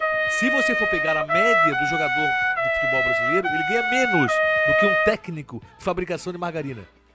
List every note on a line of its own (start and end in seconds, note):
0.00 1.28 D#5
1.28 1.71 E5
1.71 2.56 F#5
2.56 3.41 E5
3.43 4.27 F#5
4.27 5.13 D#5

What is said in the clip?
Se você for pegar a média do jogador de futebol brasileiro, ele ganha menos do que um técnico de fabricação de margarina.